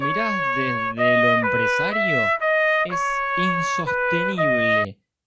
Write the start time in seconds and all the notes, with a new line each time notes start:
0.00 C#5
0.97 D#5
1.43 B4
1.91 E5
2.40 D#5
2.90 C#5
3.85 B4
4.37 D#5